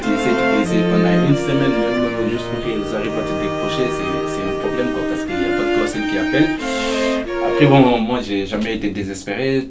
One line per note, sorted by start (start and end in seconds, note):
0.00 0.62 A3
0.00 0.66 C4
0.00 0.66 C5
0.00 0.65 F5
0.62 1.28 F3
0.62 2.62 F4
0.62 1.32 A4
0.62 1.31 D#5
1.30 1.96 A#3
1.30 6.57 A#4
1.30 2.30 D5
1.98 2.62 A#2
2.33 5.27 D#5
2.62 4.60 D#3
2.62 5.26 G4
4.62 5.27 D#4
5.27 5.93 D4
5.27 5.91 F4
5.27 5.92 F5
5.91 6.57 D#4
5.91 6.58 G5
5.97 6.59 D#4
6.57 7.24 A3
6.57 7.24 C4
6.57 7.23 C5
6.57 6.91 F5
6.91 7.23 D#5
7.24 7.90 A#3
7.24 7.91 F4
7.24 7.93 A#4
7.24 7.93 C#5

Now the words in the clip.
Tu essaies, tu peux essayer pendant une semaine, même euh, juste pour qu'ils arrivent à te décrocher, c'est un problème, quoi, parce qu'il n'y a pas que toi seul qui appelle. Après, bon, moi, j'ai jamais été désespéré.